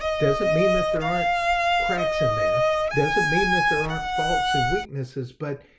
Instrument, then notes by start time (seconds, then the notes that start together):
violin
0.00 D#5
1.01 F5
1.98 D#5
2.90 G#5
3.89 F#5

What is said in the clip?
Doesn't mean that there aren't cracks in there, doesn't mean that there aren't faults and weaknesses, but